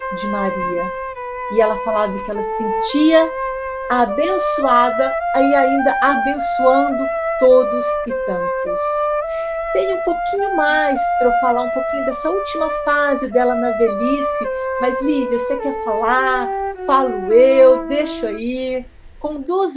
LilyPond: \new Staff \with { instrumentName = "flute" } { \time 4/4 \tempo 4 = 104 c''2 b'2 | a'4 c''2 d''4 | e''4 f''4 g''4 f''4 | e''4 d''4 c''4 d''4 |
e''4. f''8 g''4 f''4 | e''4 d''2 e''4 | d''4 c''4 b'4 a'4 | g'4 fis'4 e'2 | }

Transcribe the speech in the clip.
de Maria. E ela falava que ela sentia abençoada e ainda abençoando todos e tantos. tem um pouquinho mais para eu falar um pouquinho dessa última fase dela na velhice, mas Lívia, você quer falar? Falo eu, deixo aí, conduz